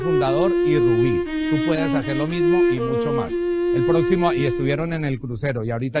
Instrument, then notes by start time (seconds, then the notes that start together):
viola
0.00 F#4
0.25 F4
1.26 D#4
1.76 C#4
2.03 D#4
2.30 F4
2.77 A#3
3.29 F4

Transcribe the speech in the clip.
fundador y rubí tú puedes hacer lo mismo y mucho más. El próximo, y estuvieron en el crucero y ahorita